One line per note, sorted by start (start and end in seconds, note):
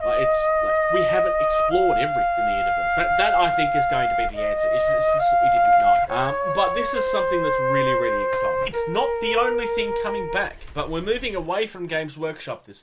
0.00 1.70 D#5
1.70 4.31 F5
4.33 5.19 D#5
5.19 6.06 F5
6.08 6.95 C#5
6.95 8.69 C5
8.72 10.46 A#4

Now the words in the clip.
Like it's like we haven't explored everything in the universe. That that I think is going to be the answer. That we didn't know. Um, but this is something that's really really exciting. It's not the only thing coming back, but we're moving away from Games Workshop this